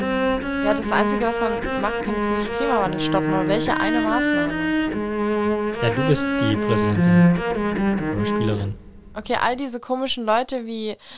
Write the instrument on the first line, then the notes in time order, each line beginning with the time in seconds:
cello
0.00 C4
0.41 C#4
0.83 G#3
1.22 A#3
1.65 C4
1.83 A#3
2.05 G#3
2.46 A#3
2.85 D#3
3.68 D#4
4.08 D4
4.49 D#4
4.93 G#3
5.74 A#3
5.95 C4
6.14 C#4
6.54 G#3
6.95 F3
7.36 A#3
7.55 G#3
7.77 G3
7.99 D#3
8.16 G#3